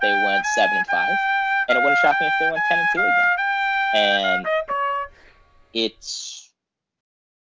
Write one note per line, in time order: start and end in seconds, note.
0.00 0.42 G5
0.42 0.85 G#5
0.87 1.68 G5
1.68 2.10 F5
2.10 2.53 G5
2.54 2.96 G#5
2.96 3.37 F5
3.37 4.22 G5
4.22 4.44 F5
4.44 4.65 D#5
4.68 5.10 C#5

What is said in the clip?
they went seven and five, and it wouldn't shock me if they went ten and two again. And it's